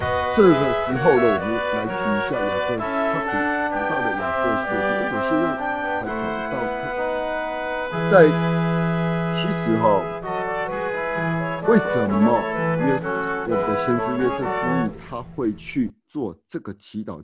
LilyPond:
<<
  \new Staff \with { instrumentName = "clarinet" } { \time 4/4 \tempo 4 = 129 dis''4 e''4 fis''8 e''8 d''4 | cis''4 d''4 e''4 fis''4 | g''4 e''4 d''4 e''4 | g''4 fis''2.~ |
fis''4 e''2.~ | e''2 dis''8 d''8 b'4~ | b'8 cis''8 d''4 cis''4 b'4 | a'4 b'4 cis''4 d''8 cis''8 | }
  \new Staff \with { instrumentName = "oboe" } { \time 4/4 b'2 cis''4 b'4 | ais'4 b'4 a'2 | g'1~ | g'4 c''4 b'2~ |
b'1~ | b'2 a'4 gis'4~ | gis'4 fis'4 e'8 a'4 gis'8 | fis'4 e'4. fis'16 gis'16 a'4 | }
  \new Staff \with { instrumentName = "trombone" } { \time 4/4 fis'4 gis'4 fis'2~ | fis'2 e'4 d'4~ | d'4 c'4 g4 c'4 | d'4 e'2 dis'4~ |
dis'4 gis'2.~ | gis'2 fis'4. e'8~ | e'4 a8 b8 cis'16 d'16 e'4 d'8 | cis'4 b4 a8 cis'8 fis'4 | }
  \new Staff \with { instrumentName = "double bass" } { \time 4/4 b4 gis4 ais4 b4 | fis4 b4 cis'4 d'4 | b4 c'4 b4 c'4~ | c'8 b8 a4 b2~ |
b4 e2.~ | e2 fis4 gis4 | e4 fis8 gis8 a4 e4 | fis4 gis4 a8 gis8 fis8 e8 | }
>>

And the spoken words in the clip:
这个时候呢，我们来提一下雅各他读读到了雅各书的地，哎，我现在还找不到他在。其实哈，为什么约我们的先知约瑟斯密他会去做这个祈祷？